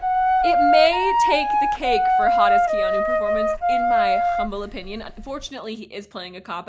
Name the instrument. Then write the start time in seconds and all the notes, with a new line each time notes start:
flute
0.00 F#5
0.43 F5
0.91 A#5
1.32 G#5
1.81 F#5
2.24 F5
2.67 D#5
3.60 F5